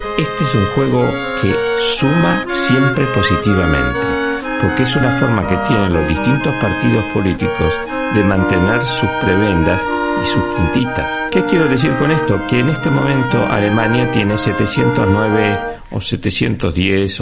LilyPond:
<<
  \new Staff \with { instrumentName = "oboe" } { \time 4/4 \tempo 4 = 122 dis''2 f''4 fis''4 | gis''4 f''4 dis''4 f''4 | fis''4 gis''8 fis''8 f''4 dis''4 | gis''2. g''4 |
gis''4 f''4 g''4. gis''8 | ais''4. gis''8 g''4 f''4 | dis''4 f''2 g''4~ | g''4 f''2 g''4 | }
  \new Staff \with { instrumentName = "oboe" } { \time 4/4 c''2 cis''2 | dis''4 cis''4 c''4 cis''4~ | cis''4 gis'2 ais'4 | gis'8 ais'8 c''2 cis''4 |
c''4 ais'2.~ | ais'2.~ ais'8 gis'8 | g'4 c''4 ais'4. gis'8 | ais'8 g'8 c''4 ais'2 | }
  \new Staff \with { instrumentName = "clarinet" } { \time 4/4 gis'2. ais'4 | dis'4 f'8 fis'8 gis'2 | cis'4 dis'4 cis'4 ais4 | dis'2. ais'4 |
dis'4 f'4 dis'2 | f'2 dis'4 d'4 | dis'2 d'4 dis'4~ | dis'2 d'4 ais4 | }
  \new Staff \with { instrumentName = "bassoon" } { \time 4/4 gis2 cis'8 c'8 ais4 | c'4 cis'4 gis4 cis'4 | ais4 c'4 cis'4 g4 | f8 g8 gis2 ais4 |
c'4 d'4 dis'2 | d'2 dis'4 ais4 | c'8 ais8 gis2 g8 f8 | dis4 gis4 ais4 dis4 | }
>>